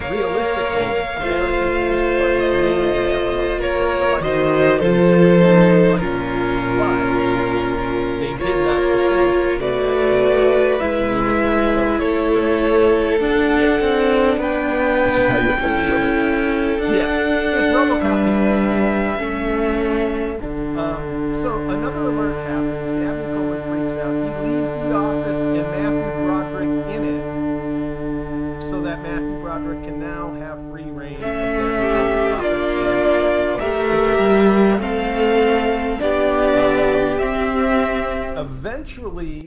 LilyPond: <<
  \new Staff \with { instrumentName = "violin" } { \time 4/4 \tempo 4 = 50 f''2 dis''4 cis''8 dis''8 | c''4 ais'2 cis''4 | d''4 e''4 cis''4 fis''4 | g''2 fis''4 e''4~ |
e''4 fis''2.~ | fis''1~ | fis''2 e''4 d''4 | e''4 f''4 d''4 e''4 | }
  \new Staff \with { instrumentName = "violin" } { \time 4/4 cis''4 c''2 ais'8 c''8 | a'4 f'2 ais'4 | b'2 a'2 | b'4 a'2 b'4 |
a'1~ | a'1~ | a'2~ a'8 g'8 f'4 | ais'4 a'4 g'2 | }
  \new Staff \with { instrumentName = "viola" } { \time 4/4 ais'4 f'2~ f'8 fis'8 | f'8 dis'8 cis'2 f'4 | fis'4 e'2 d'4~ | d'4 e'4 d'2 |
cis'4 d'2.~ | d'1~ | d'2 cis'4 d'4 | g'4 c'4 d'4 c'4 | }
  \new Staff \with { instrumentName = "cello" } { \time 4/4 ais4 a2 ais8 dis8 | f4 ais,2 ais4 | a4 gis4 a4 d'8 c'8 | b4 cis'4 d'4 g4 |
a4 d2.~ | d1~ | d2 a4 ais4 | a8 g8 a4 b4 c'4 | }
>>